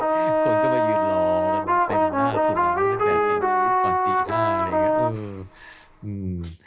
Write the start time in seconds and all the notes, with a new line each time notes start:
0.00 D#4
1.67 F4
1.91 D#4
2.11 C#4
2.35 D#4
2.56 F4
2.76 G4
2.98 G#4
3.41 F#4
4.28 E4
4.70 D#4